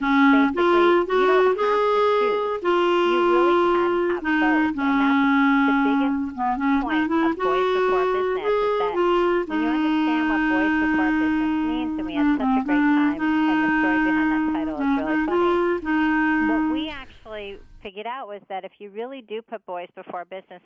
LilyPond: \new Staff \with { instrumentName = "clarinet" } { \time 4/4 \tempo 4 = 114 cis'4 f'4 fis'4 gis'4~ | gis'4 f'2. | dis'4 cis'2. | b8 cis'8 dis'8 e'8 fis'2 |
gis'4 f'4 dis'2~ | dis'2. d'8 c'8 | d'4 dis'2. | cis'8 dis'8 f'4 dis'2 | }